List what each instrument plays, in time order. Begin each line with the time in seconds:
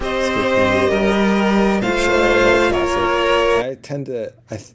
0.00 cello C4, viola G4, violin C5 D#5
0.90 cello G3, violin A#4
1.81 cello A3, viola F4, violin C5 F5
2.71 cello A#3, violin A#4 C#5